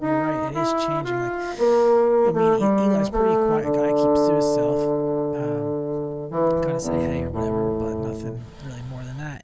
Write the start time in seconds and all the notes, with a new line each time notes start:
0.00 D#4
0.54 E4
1.04 F4
1.58 A#3
2.33 A3
2.59 G3
3.11 A3
3.61 D3
6.30 E3
6.81 E2
7.32 A2